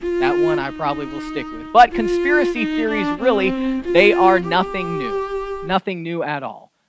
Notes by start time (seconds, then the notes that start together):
0.02 F4
0.62 D#4
1.91 F4
2.55 D#4
2.88 D4
3.17 C4
3.84 F4
4.43 G4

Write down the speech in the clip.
That one I probably will stick with. But conspiracy theories, really, they are nothing new. Nothing new at all.